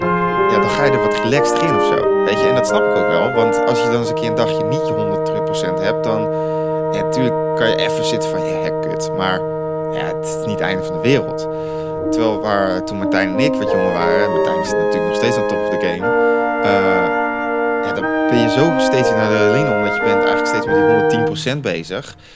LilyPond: <<
  \new Staff \with { instrumentName = "trumpet" } { \time 4/4 \tempo 4 = 90 c''2 d''4 dis''4 | f''2 g''2~ | g''1~ | g''1~ |
g''1~ | g''8 gis''8 ais''4 gis''2 | f''2. g''4~ | g''4 f''2 g''4 | }
  \new Staff \with { instrumentName = "horn" } { \time 4/4 gis'2 f'4 g'4 | c''4 ais'2.~ | ais'1~ | ais'1~ |
ais'1 | c''4 cis''4 c''2 | ais'1 | c''2 ais'2 | }
  \new Staff \with { instrumentName = "trombone" } { \time 4/4 f'4 dis'4 d'4 dis'4~ | dis'4 d'4 dis'2~ | dis'1~ | dis'1~ |
dis'1~ | dis'1 | d'2. dis'4~ | dis'2 d'4 ais4 | }
  \new Staff \with { instrumentName = "tuba" } { \time 4/4 f8 g8 gis4 ais8 gis8 g4 | gis4 ais4 dis2~ | dis1~ | dis1~ |
dis2 dis'4. d'8 | c'8 ais8 gis8 g8 gis2 | ais2. dis'8 d'8 | c'8 ais8 gis4 ais4 dis4 | }
>>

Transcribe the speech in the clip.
ja, dan ga je er wat relaxed in of zo. Weet je, en dat snap ik ook wel. Want als je dan eens een keer een dagje niet 100% hebt, dan ja, natuurlijk kan je even zitten van ja, kut. Maar ja, het is niet het einde van de wereld. Terwijl waar toen Martijn en ik wat jonger waren, en Martijn is natuurlijk nog steeds aan top of the game. eh, ja, dan ben je zo steeds in adrenaline, omdat je bent eigenlijk steeds met die 110% bezig.